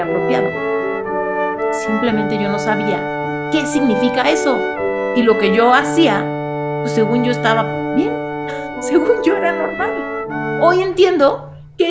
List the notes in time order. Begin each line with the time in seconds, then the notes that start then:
0.00 E3 B3 G4 E5
0.51 A3 C#4 A4
0.80 G3
1.04 F#3 D4 D5
1.55 A3 E5
1.82 C#4
2.07 D3 D4 F#5
3.22 D4
3.71 B3 B4 G5
4.25 A3 F#4 F#5
4.74 G3 B4 E5
5.28 A3 C#4 A4
5.78 D3 D4 F#5
7.73 D4
8.46 C#4
8.74 B3 B4
9.02 A3
9.26 G3 E5
9.75 A3 C#4 A4
10.25 D3 A3 F#5